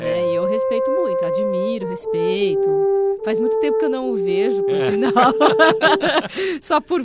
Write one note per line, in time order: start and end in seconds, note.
0.00 1.80 C5
1.80 2.00 A#4
2.03 2.38 A4
2.38 3.18 G4
3.18 3.98 A4
4.02 5.22 G4
5.23 5.83 A4
5.83 6.03 G4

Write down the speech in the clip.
né? É. E eu respeito muito, admiro, respeito. Faz muito tempo que eu não o vejo, por É. sinal. só por